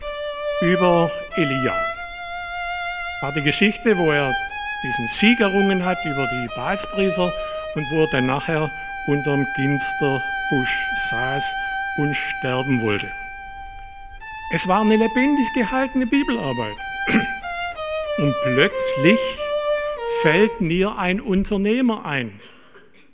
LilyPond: \new Staff \with { instrumentName = "violin" } { \time 4/4 \tempo 4 = 93 d''2 e''4 f''4~ | f''2 g''4 gis''4 | g''4 f''4 dis''2 | gis''4 g''2.~ |
g''1~ | g''2 a''2~ | a''4 ais''4 g''4 f''8 dis''8 | d''4 c''4 d''4 ais'4 | }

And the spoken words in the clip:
über Elia. War die Geschichte, wo er diesen Sieg errungen hat über die Baalspriester und wo er dann nachher unterm Ginsterbusch saß und sterben wollte. Es war eine lebendig gehaltene Bibelarbeit. Und plötzlich fällt mir ein Unternehmer ein,